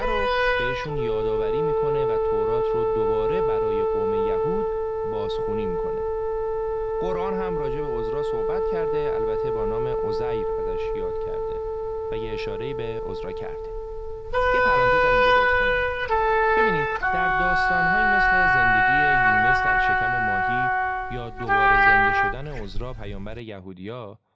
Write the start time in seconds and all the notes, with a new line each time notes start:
0.00 B4
0.87 A4
14.32 B4
16.09 A4
17.01 F#4
21.46 G4